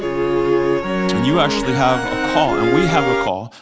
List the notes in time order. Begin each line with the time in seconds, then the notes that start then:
0.00 C#3 F4 G#4 C#5
0.81 F#3 C#4 A#4
1.23 G#3
1.66 A#3 F#5
2.04 C4 D#4
2.45 C#4 F4 G#4 F5
2.86 G4 A#4